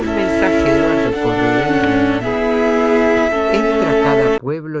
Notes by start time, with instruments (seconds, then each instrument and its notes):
0.00 cello C#4, viola E4, violin A4 E5
1.12 cello D4, viola D4, violin F#5
1.66 viola C#4
2.20 viola B3, cello E4, violin G#4 E5
3.31 cello A3, viola C#4, violin A4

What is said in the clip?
un mensajero a recorrer el reino. Entra a cada pueblo